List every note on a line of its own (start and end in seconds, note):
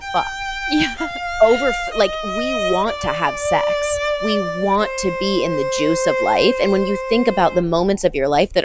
0.00 0.95 G5
0.97 1.90 F5
1.90 2.86 D#5
2.87 4.77 D5
4.78 7.64 C5